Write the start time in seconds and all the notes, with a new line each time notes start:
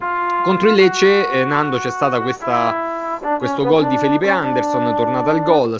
0.01 F4
0.79 F#4
2.41 E4
3.23 D4
3.40 C#4
3.62 B3
3.77 C#4 D4
4.24 C#4
4.41 D4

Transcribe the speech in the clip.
contro il Lecce, eh, Nando, c'è stato questo gol di Felipe Anderson, tornato al gol,